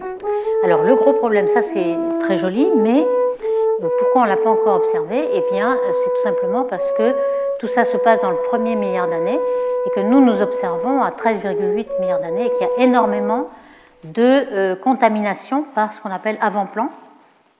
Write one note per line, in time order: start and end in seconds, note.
0.00 0.21 F#4
0.22 0.43 G#4
0.43 1.28 A4
1.28 1.67 G#4
1.67 2.51 E4
2.55 2.94 A4
2.94 3.36 B4
3.40 3.81 A4
3.81 4.23 B4
4.23 5.07 A4
5.09 6.74 B4
6.74 7.58 C#5
7.63 11.18 B4
11.18 11.40 A4
11.40 11.83 G#4
11.86 12.25 C#5
12.25 13.52 B4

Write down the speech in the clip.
Alors le gros problème, ça c'est très joli, mais euh, pourquoi on ne l'a pas encore observé? Eh bien, c'est tout simplement parce que tout ça se passe dans le premier milliard d'années et que nous, nous observons à 13,8 milliards d'années et qu'il y a énormément de euh, contamination par ce qu'on appelle avant-plans.